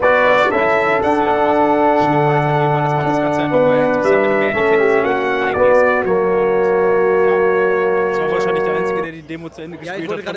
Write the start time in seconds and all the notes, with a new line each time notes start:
0.00 B3 F#4 B4 D5
0.49 C#4 E4 A4 E5
1.02 D4 F#5
2.01 D3
3.03 D4
3.50 B3 B4
4.02 G3 E5
4.53 A3 C#4 A4
4.79 G4
5.03 A#3 F#4 F#5
5.53 B3 D5
6.04 F#3 A#3 C#5